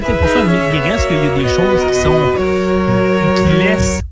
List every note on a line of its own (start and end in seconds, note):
0.00 0.22 E4
0.00 0.95 G#4
0.00 0.47 B4
0.00 1.41 E5
0.22 0.45 D#4
0.45 0.69 C#4
0.45 1.65 C#5
0.73 0.93 B3
0.93 1.40 A#3
0.93 4.00 F#4
1.41 1.86 B3
1.41 2.36 D#5
1.65 1.77 B4
1.79 1.91 A#4
1.86 2.33 B2
1.86 2.39 B4
2.36 4.00 F#3
2.36 4.00 A#4
2.36 4.00 C#5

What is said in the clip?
été pour ça, mais il reste qu'il y a des choses qui sont qui laissent